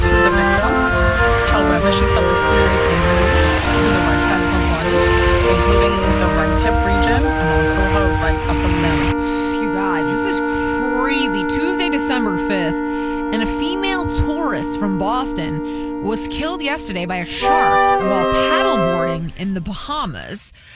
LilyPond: <<
  \new Staff \with { instrumentName = "flute" } { \time 4/4 \tempo 4 = 100 c''2 d''2 | c''2 ais'2 | c''4 d''4 dis''4 f''4 | g''2 f''2~ |
f''1~ | f''1~ | f''1~ | f''4 g''4 dis''4 e''4 | }
  \new Staff \with { instrumentName = "oboe" } { \time 4/4 a'8 g'8 f'2 ais'4~ | ais'4 a'4 f'2 | a'4 ais'2.~ | ais'1~ |
ais'1~ | ais'1~ | ais'1~ | ais'4 d''4 c''2 | }
  \new Staff \with { instrumentName = "clarinet" } { \time 4/4 f'4 c'8 a8 ais8 d'8 g'4~ | g'4 f'8 dis'8 d'2 | f'2 dis'4. d'8 | dis'2 d'2~ |
d'1~ | d'1~ | d'1~ | d'4 g'2. | }
  \new Staff \with { instrumentName = "bassoon" } { \time 4/4 f8 g8 a8 f8 ais8 a8 g8 f8 | dis4 f4 ais,2 | f4 ais4 g4 ais4 | dis2 ais2~ |
ais1~ | ais1~ | ais1~ | ais4 b4 c'2 | }
>>